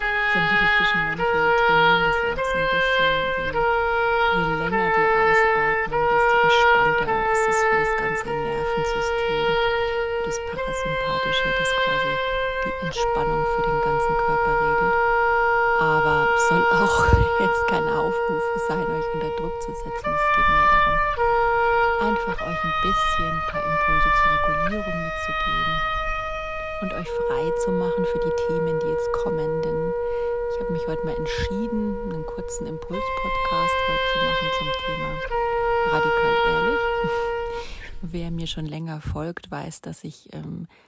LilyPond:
\new Staff \with { instrumentName = "oboe" } { \time 4/4 \tempo 4 = 51 gis'4 ais'4 c''4 ais'4 | a'4 ais'4 a'4 ais'4~ | ais'4 c''2 ais'4~ | ais'1~ |
ais'4 d''4 ais'4 dis''4 | d''4 dis''2 ais'4~ | ais'1 | c''2 ais'2 | }